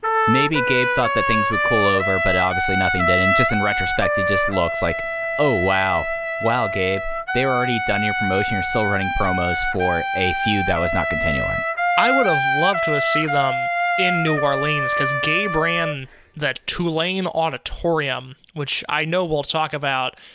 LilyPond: \new Staff \with { instrumentName = "trumpet" } { \time 4/4 \tempo 4 = 120 a'4 b'4 cis''4 d''4 | e''4 fis''4 e''4 fis''4 | d''4 e''2.~ | e''2~ e''8 fis''4.~ |
fis''2 g''8 fis''4 g''8~ | g''4. e''2 f''8~ | f''8 g''4 e''4 f''4.~ | f''8 dis''16 d''2.~ d''16 | }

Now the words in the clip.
maybe Gabe thought that things would cool over, but obviously nothing did. And just in retrospect, it just looks like, oh, wow. Wow, Gabe. They were already done your promotion. You're still running promos for a feud that was not continuing. I would have loved to have seen them in New Orleans because Gabe ran the Tulane Auditorium, which I know we'll talk about,